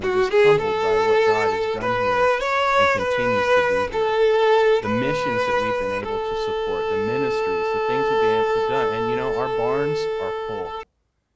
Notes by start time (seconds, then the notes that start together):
0.02 F#4
0.30 G#4
0.59 A4
1.81 B4
2.40 C#5
2.98 B4
3.92 A4
4.82 B4
6.03 A4